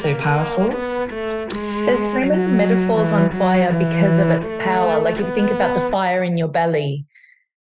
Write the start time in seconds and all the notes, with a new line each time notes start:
0.00 A#3
0.71 B3
1.10 A3
1.52 G#3
2.22 F#3
2.94 E3
3.32 F#3
3.72 E3
4.42 A3
5.19 B3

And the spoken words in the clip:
so powerful. There's so many metaphors on fire because of its power. Like if you think about the fire in your belly,